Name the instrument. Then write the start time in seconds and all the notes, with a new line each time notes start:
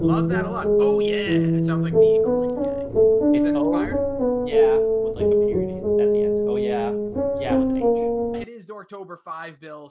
tuba
0.00 E3
0.29 F#3
0.62 G#3
1.26 E3
1.93 A3
2.25 B3
2.56 C#4
2.94 A3
3.20 D4
3.90 C#4
4.19 B3
4.51 A3
5.19 G#3
5.53 F#3
5.82 G#3
7.15 C#4
7.48 C4
7.81 A#3